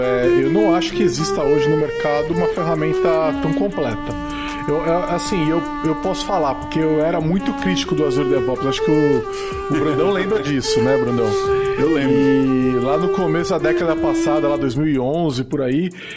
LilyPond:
\new Staff \with { instrumentName = "viola" } { \time 4/4 \tempo 4 = 130 g'8 f'8 e'4 f'8 g'8 a'4 | ais'4 a'8 g'8 fis'4 cis'4 | d'1~ | d'1 |
cis'4 fis'4. g'8 a'4 | g'2. a'4 | g'4. a'16 ais'16 a'4 g'4~ | g'4. f'8 e'2 | }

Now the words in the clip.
É, eu não acho que exista hoje no mercado uma ferramenta tão completa. Eu, eu, assim, eu, eu posso falar, porque eu era muito crítico do Azure DevOps. Acho que o, o Brandão lembra disso, né, Brandão? Eu lembro. E lá no começo da década passada, lá 2011, por aí,